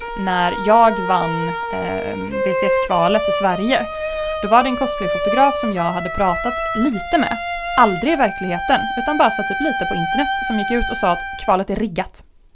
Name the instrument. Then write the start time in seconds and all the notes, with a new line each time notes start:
violin
0.00 A#4
2.31 C5
2.90 D5
3.49 D#5
4.58 D5
5.76 E5
6.92 F5
8.06 G5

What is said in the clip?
när jag vann eh, VCS-kvalet i Sverige, då var det en cosplayfotograf som jag hade pratat lite med. Aldrig i verkligheten, utan bara satt upp lite på internet som gick ut och sa att kvalet är riggat.